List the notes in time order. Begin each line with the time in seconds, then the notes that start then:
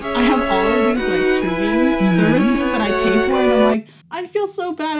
0.00 C#4 G#4 C#5 E5
0.49 A4
0.95 D#4 F#4 B4 F#5
1.40 E4 G#5
2.13 D#4
2.36 C#4 C#5
2.58 B3
2.83 A3 F#4 F#5
3.29 B3 B4 D5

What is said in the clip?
i have all of these like streaming mm-hmm. services that i pay for and i'm like i feel so bad.